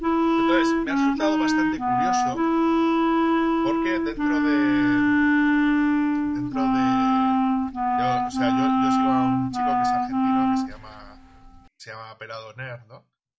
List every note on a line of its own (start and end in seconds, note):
0.00 0.86 E4
0.86 1.15 C#4
1.16 1.75 D#4
1.76 2.34 B3
2.34 4.12 E4
4.16 6.51 D4
6.51 7.70 C4
7.71 8.31 B3
8.31 9.50 C4
9.50 10.08 B3
10.08 10.67 C4